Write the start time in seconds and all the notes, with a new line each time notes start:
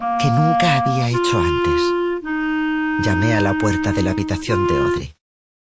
0.00 A#3
1.11 F4
2.21 D#4
4.46 F4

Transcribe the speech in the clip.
que nunca había hecho antes. Llamé a la puerta de la habitación de Audrey.